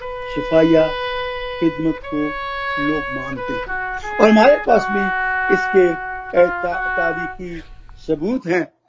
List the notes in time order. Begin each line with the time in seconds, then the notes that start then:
0.00 B4
2.02 C#5
3.36 B4
3.66 F#4
4.02 G#4
4.67 F#4
6.34 F4
6.71 F#4